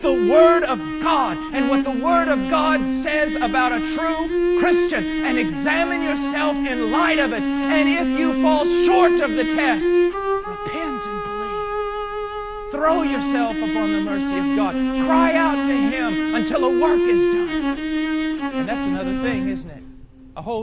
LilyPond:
\new Staff \with { instrumentName = "viola" } { \time 4/4 \tempo 4 = 98 f'4 dis'4. cis'8 c'4~ | c'4 dis'2 f'4 | dis'4 cis'2 dis'4 | cis'4 c'4 f'4 dis'4 |
f'8 g'8 gis'2.~ | gis'4 cis'4 dis'4 cis'4 | c'4 cis'4 dis'4 f'4~ | f'8 dis'16 cis'16 dis'4 cis'16 c'16 cis'8 c'4 | }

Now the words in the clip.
the Word of God and what the Word of God says about a true Christian and examine yourself in light of it. And if you fall short of the test, repent and believe. Throw yourself upon the mercy of God. Cry out to Him until a work is done. And that's another thing, isn't it? A whole